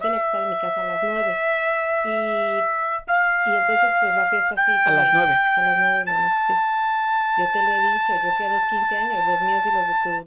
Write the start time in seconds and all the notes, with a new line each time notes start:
0.00 E5
3.07 F5
4.55 G5
6.05 A5